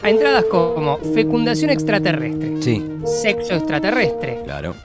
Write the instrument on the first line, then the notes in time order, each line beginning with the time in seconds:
tuba
0.02 A3
0.52 A#3
1.00 D#3
3.02 A#3
3.51 D#4
3.99 A#3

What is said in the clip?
a entradas como fecundación extraterrestre, Sí, sexo extraterrestre, claro.